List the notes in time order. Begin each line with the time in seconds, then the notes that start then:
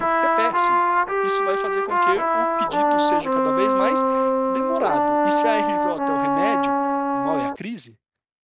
0.00 E4
0.53 F4
1.07 G4
1.89 F4
2.16 E4
2.71 D4
3.23 C4
4.87 D4
5.96 C#4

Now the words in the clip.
é péssimo. Isso vai fazer com que o pedido seja cada vez mais demorado. E se a RJ é o remédio, o mal é a crise,